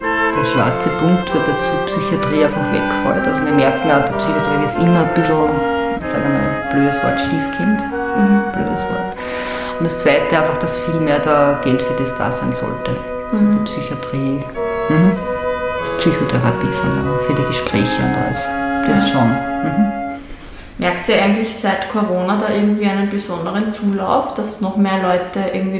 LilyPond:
<<
  \new Staff \with { instrumentName = "flute" } { \time 4/4 \tempo 4 = 95 c''4 f''4 g''4 d''4 | g''2 f''8 e''8 f''4~ | f''4. dis''4 f''4 gis''8~ | gis''8 fis''2 dis''4.~ |
dis''1~ | dis''2. e''4 | dis''4 cis''2 dis''4 | gis''8 fis''8 f''2. | }
  \new Staff \with { instrumentName = "oboe" } { \time 4/4 a'8 b'8 c''2~ c''8 b'16 a'16 | b'4 g'8 c''4 ais'4 c''8 | a'8 ais'4 gis'2~ gis'8~ | gis'8 fis'4 ais'4 b'4.~ |
b'1~ | b'2. cis''4 | b'2 ais'4 b'4 | gis'1 | }
  \new Staff \with { instrumentName = "clarinet" } { \time 4/4 e'4 a'4 g'2 | d'4 c'4. g'4 f'8 | dis'8 cis'4 dis'4 cis'4.~ | cis'4. fis'2~ fis'8~ |
fis'1~ | fis'1~ | fis'4 gis'4 fis'2 | dis'4 cis'2. | }
  \new Staff \with { instrumentName = "bassoon" } { \time 4/4 a4 f4 e8 f8 g4~ | g4 c'8 ais8 a8 g4 a8 | f8 ais4 c'4 cis'4.~ | cis'8 ais4 fis4 b4.~ |
b1~ | b2. ais4 | b4 e4 fis4 b4 | c'4 cis'2. | }
>>